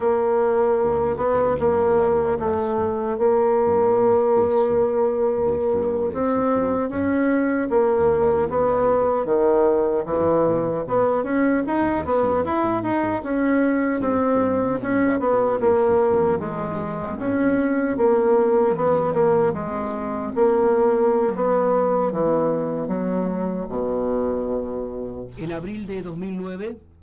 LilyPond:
\new Staff \with { instrumentName = "bassoon" } { \time 4/4 \tempo 4 = 76 ais4. b8 ais4 a4 | ais2.~ ais8. c'16~ | c'8. cis'4 ais4 b4 dis16~ | dis8. e4 b8 cis'8 dis'8 b8 e'16~ |
e'16 dis'8 cis'4 c'4 cis'8 b8 ais16~ | ais8. gis4 cis'4 ais4 b16~ | b16 ais8 gis4 ais4~ ais16 b4 | e4 fis4 b,2 | }